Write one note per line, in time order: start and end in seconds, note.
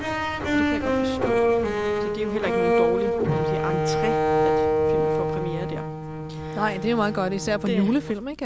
0.00 0.41 D#4
0.44 0.81 D4
0.81 1.21 C4
1.24 1.63 A#3
1.63 2.44 G#3
2.45 3.26 A#3
3.26 8.11 D#3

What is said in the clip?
Og det kan jeg godt forstå. Så det er jo heller ikke nogen dårlig hvad skal man sige, entré, at filmen får premiere der. Nej, det er jo meget godt, især for Det- en julefilm, ikke?